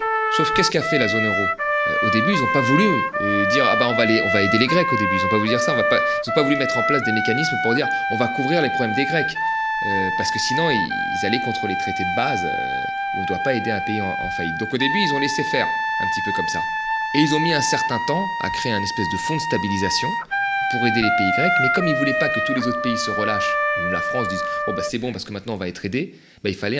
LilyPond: \new Staff \with { instrumentName = "trumpet" } { \time 4/4 \tempo 4 = 77 a'4 e''4 d''4 c''4 | d''4 e''4 c''4 d''4 | e''4 fis''4 g''2 | a''2 g''2~ |
g''2. a''4~ | a''2. ais''4~ | ais''2 g''4 f''4 | dis''4 d''2. | }